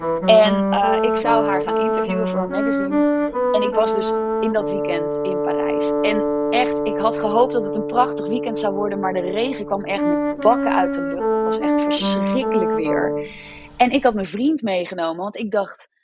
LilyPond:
\new Staff \with { instrumentName = "bassoon" } { \time 4/4 \tempo 4 = 145 e8 fis8 g4 a4 d4 | a4 fis4 cis'4 d'4 | b4 a2 d4~ | d1~ |
d1~ | d1 | d'4 cis'2 a4 | d'4 g4 a4 d4 | }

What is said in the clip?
En ik zou haar gaan interviewen voor een magazine. En ik was dus in dat weekend in Parijs. En echt, ik had gehoopt dat het een prachtig weekend zou worden, maar de regen kwam echt met bakken uit de lucht. Het was echt verschrikkelijk weer. En ik had mijn vriend meegenomen, want ik dacht,